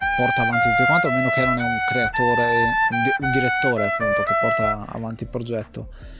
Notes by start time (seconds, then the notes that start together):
0.00 G5
0.52 F5
1.05 E5
1.59 F#5
2.13 A5
2.91 G5
3.21 F#5
3.76 E5
4.00 D5
4.26 E5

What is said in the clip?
porta avanti tutto quanto a meno che non è un creatore un, di, un direttore appunto che porta avanti il progetto.